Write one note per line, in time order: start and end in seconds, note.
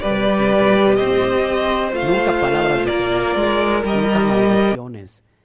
0.00 0.99 G3
0.00 1.91 G4
0.00 0.97 B4
0.00 0.94 D5
0.94 1.92 C4
0.94 2.87 C5
0.94 1.90 D#5
1.91 2.87 A3
1.91 3.81 F4
1.91 2.86 F5
2.86 3.35 A#3
2.86 4.75 A#4
2.86 3.81 D5
3.35 3.83 G#3
3.83 4.75 G3
3.83 4.75 G4
3.83 4.75 D#5